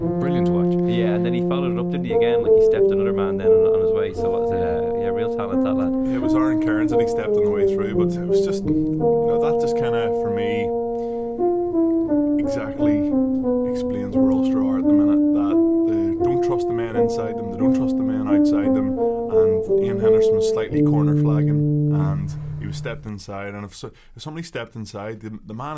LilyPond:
\new Staff \with { instrumentName = "tuba" } { \time 4/4 \tempo 4 = 87 f2. ais8 a8 | g4 a4 ais2 | c'4 dis'4 ais8 gis8 g8 f8 | g8 dis8 ais2.~ |
ais8 f'8 e'8 d'8 cis'8 d'8 c'8 b8~ | b8 c'4 d'4 e'4 f'8~ | f'8 ais4 c'4 d'8 c'8 ais8 | a8 g8 a4 d2 | }